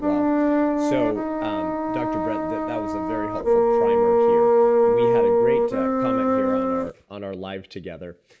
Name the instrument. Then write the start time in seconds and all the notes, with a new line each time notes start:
bassoon
0.00 D4
1.14 D#4
3.44 A#3
5.69 C4